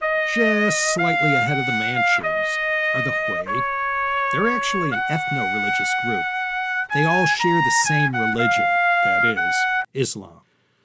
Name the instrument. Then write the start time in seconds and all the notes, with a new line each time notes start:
trumpet
0.01 D#5
0.98 F5
1.47 F#5
1.95 F5
2.22 D#5
3.46 C#5
4.91 F#5
6.88 G#5
7.38 A#5
7.84 G#5
8.13 F#5
8.38 F5
9.35 F#5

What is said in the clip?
just slightly ahead of the Manchus, are the Hui. They're actually an ethno religious group. They all share the same religion, that is, Islam.